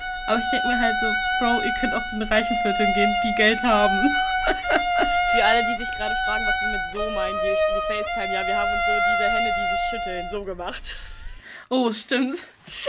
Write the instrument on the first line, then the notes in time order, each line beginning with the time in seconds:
violin
0.00 F#5
2.33 F5
3.48 F#5
4.63 F5
5.78 F#5
6.95 D#5
8.06 F5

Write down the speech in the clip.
Aber ich denke mir halt so, Bro, ihr könnt auch zu den reichen Vierteln gehen, die Geld haben. Für alle, die sich gerade fragen, was wir mit so meinen, wie, wie FaceTime, ja, wir haben uns so diese Hände, die sich schütteln, so gemacht. Oh, stimmt.